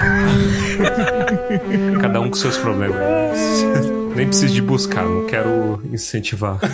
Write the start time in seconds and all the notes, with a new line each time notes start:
0.00 G3
0.83 B3
1.62 G3
2.46 C4
2.90 B3
3.30 A3
4.12 G3
4.93 A3
5.34 B3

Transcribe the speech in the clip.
tá? Cada um com seus problemas. Nem preciso de buscar, não quero incentivar